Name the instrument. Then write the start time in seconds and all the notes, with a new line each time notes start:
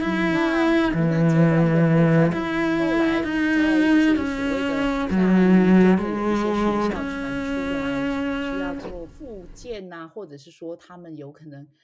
cello
0.00 E4
0.93 E3
2.32 E4
3.23 D#4
4.16 C#4
5.10 F#3
5.97 G#3
6.94 C#4